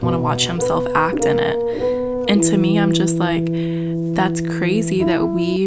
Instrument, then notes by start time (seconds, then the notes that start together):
tuba
0.01 B2
0.57 B3
1.19 A#3
1.79 B3
2.34 E3
4.99 E4